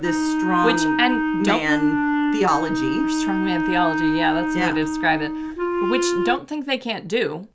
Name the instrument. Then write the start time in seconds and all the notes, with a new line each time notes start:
clarinet
0.00 D#4
1.64 D4
2.45 D#4
5.56 F4